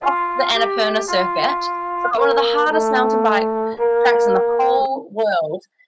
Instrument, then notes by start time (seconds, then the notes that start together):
trombone
0.02 F4
0.54 G4
1.08 F4
2.15 A#3
2.69 A3
3.77 A#3